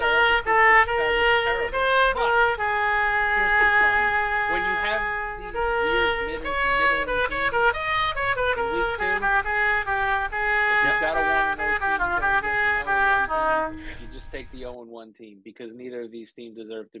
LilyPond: \new Staff \with { instrumentName = "oboe" } { \time 4/4 \tempo 4 = 140 ais'4 a'4 ais'2 | c''4 ais'4 gis'2~ | gis'1~ | gis'4 ais'2 cis''4~ |
cis''8 b'8 cis''8 ais'8 dis''4 cis''8 b'8 | ais'4 gis'8 g'8 gis'4 g'4 | gis'2 g'4 gis'8 g'8 | f'8 g'8 gis'4 g'4 dis'4 | }